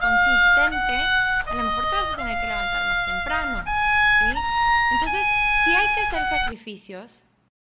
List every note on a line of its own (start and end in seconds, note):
0.00 0.70 F5
0.70 1.43 F#5
1.46 2.17 D#5
2.17 3.62 F5
3.65 4.35 G#5
4.35 5.06 A#5
5.06 6.14 G#5
6.14 6.50 F#5